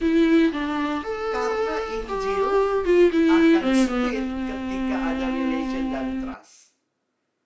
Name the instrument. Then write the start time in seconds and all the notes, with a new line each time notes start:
viola
0.01 E4
0.52 D4
1.03 A4
2.08 G4
2.84 F4
3.12 E4
3.61 C4
3.87 B3
4.13 C4